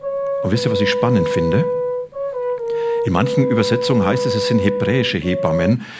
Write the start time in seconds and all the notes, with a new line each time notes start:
0.00 C#5
0.51 B4
2.12 C#5
2.33 B4
2.58 A#4
3.11 B4
5.22 C#5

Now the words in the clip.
Und wisst ihr, was ich spannend finde? In manchen Übersetzungen heißt es, es sind hebräische Hebammen.